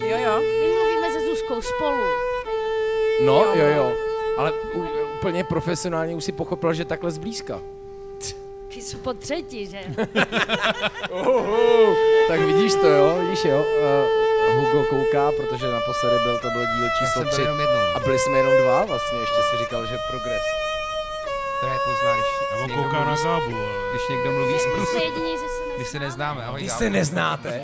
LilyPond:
\new Staff \with { instrumentName = "violin" } { \time 4/4 \tempo 4 = 74 a'2 b'4 a'4~ | a'2.~ a'16 g'8.~ | g'1~ | g'2~ g'16 a'4 g'8.~ |
g'16 a'2. d''8.~ | d''16 e''4 d''4 c''4 d''8.~ | d''16 dis''2 cis''4.~ cis''16 | ais'4 b'2. | }